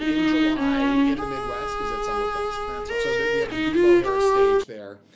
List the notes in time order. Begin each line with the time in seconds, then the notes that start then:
0.00 D#4
0.56 C#4
1.17 G#4
2.89 A#4
3.51 D#4
3.74 F4
4.04 G4